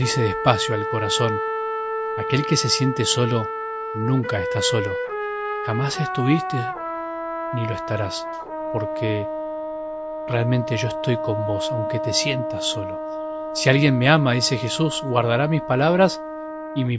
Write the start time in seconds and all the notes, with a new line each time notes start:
0.00 A4
4.23 B4
5.08 G#4
5.94 F#4
6.76 E4
8.46 D#4